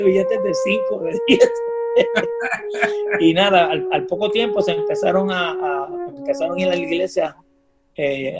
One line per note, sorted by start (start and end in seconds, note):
0.00 1.00 C5
1.00 2.52 A#4
2.59 3.35 G#4
3.35 4.10 F#4
4.10 5.36 G#4
5.36 5.87 F#4
5.87 6.10 F4
6.10 7.12 C#4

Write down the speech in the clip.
billetes de 5, de 10. y nada, al, poco tiempo se empezaron a, a, empezaron a ir a la iglesia eh,